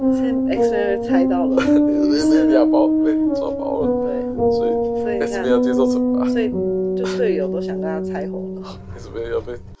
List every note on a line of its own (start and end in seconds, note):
0.00 0.55 C4
0.55 1.08 A#3
1.08 1.62 C4
1.64 2.19 D4
2.20 3.26 D#4
3.26 3.81 C#4
3.81 4.36 B3
4.37 5.46 A#3
5.46 6.52 B3
6.52 8.70 F#3